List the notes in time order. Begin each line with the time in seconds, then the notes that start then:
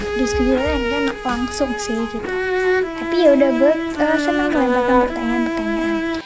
0.00 G#4
0.58 A#4
1.10 G#4
2.26 F#4
2.83 E4
3.95 D4
4.53 B3
5.08 E4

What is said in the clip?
Diskusi itu kan langsung sih gitu. Tapi ya udah gue uh, senang melemparkan pertanyaan-pertanyaan.